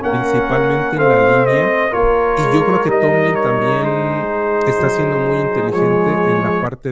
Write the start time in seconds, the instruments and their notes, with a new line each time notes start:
0.00 tuba A#3, trombone C#4, horn A#4, trumpet F#5
0.95 tuba A3, trombone C4, horn C5, trumpet F5
1.46 trumpet D#5
1.90 tuba A#3, trombone F4, horn A#4, trumpet C#5
2.41 tuba G#3
2.86 tuba G3, trombone D#4, trumpet D#5
3.35 trumpet C#5
3.80 tuba G#3, horn G#4, trumpet C5
4.78 tuba F#3
5.72 tuba F3, trombone G#3, trumpet C#5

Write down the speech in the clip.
principalmente en la línea. Y yo creo que Tomlin también está siendo muy inteligente en la parte